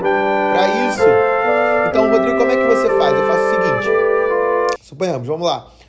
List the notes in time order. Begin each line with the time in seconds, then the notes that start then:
0.00 G3 D4 B4 G5
0.96 A3 A4 C5 F5
1.43 B3 D5
1.91 C4 G4 E5
2.40 C5
2.87 G3 A4 D5
3.83 A3 G4 B4
4.29 F4